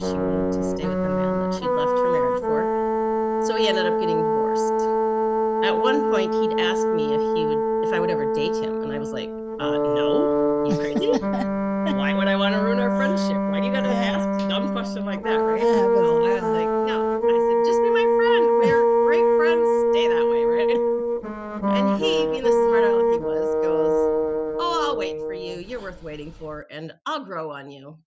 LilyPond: \new Staff \with { instrumentName = "bassoon" } { \time 4/4 \tempo 4 = 75 fis,4 fis4 b4 a4~ | a1~ | a1 | d2 g2~ |
g2. a8 ais8~ | ais8 a4 ais2~ ais8~ | ais2~ ais8 gis8 g8 dis8 | ais4 dis2. | }